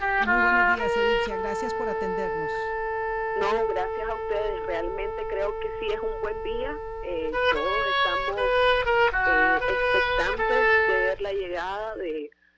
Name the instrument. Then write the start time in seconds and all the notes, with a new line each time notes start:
oboe
0.00 G4
0.25 F4
0.78 A#4
1.29 A4
7.32 B4
7.55 C#5
8.36 B4
8.85 A#4
9.12 F#4
9.60 B4
10.38 A4